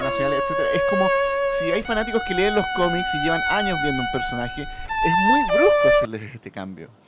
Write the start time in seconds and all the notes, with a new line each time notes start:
0.00 C#5
1.84 F#5
4.88 A5
5.49 D5